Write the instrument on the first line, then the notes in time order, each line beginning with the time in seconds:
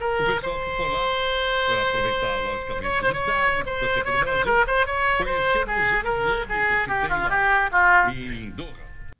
oboe
0.00 A#4
0.42 C5
2.82 C#5
3.02 C5
3.13 C#5
3.65 C5
4.04 C#5
4.25 C5
4.45 A#4
4.67 C5
4.86 C#5
5.25 C5
5.67 G#4
6.04 A#4
6.49 G#4
6.88 G4
7.09 F4
7.29 G4
7.72 F4